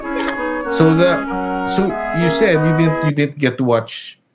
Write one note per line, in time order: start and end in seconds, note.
0.00 0.34 C#4
0.00 0.31 E4
0.00 0.64 G#4
0.00 1.24 C#5
0.35 0.64 B3
0.35 0.63 D#4
0.63 0.94 A#3
0.63 1.86 C#4
0.63 0.95 F#4
0.94 1.25 G#3
0.94 1.26 G#4
1.26 1.86 F#3
1.26 1.88 A#4
1.26 1.87 F#5
1.86 2.17 G#3
1.86 2.17 B3
1.86 2.50 G#4
1.86 2.49 E5
2.19 2.50 A#3
2.19 2.51 C#4
2.50 3.10 B3
2.50 2.78 D#4
2.50 2.82 F#4
2.50 3.10 D#5
2.78 3.09 E4
2.78 3.10 G#4